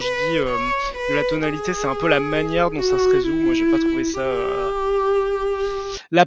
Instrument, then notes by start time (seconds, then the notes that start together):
viola
0.00 B4
0.47 C#5
0.93 B4
1.41 G#4
2.78 F#4
3.23 E4
4.14 G4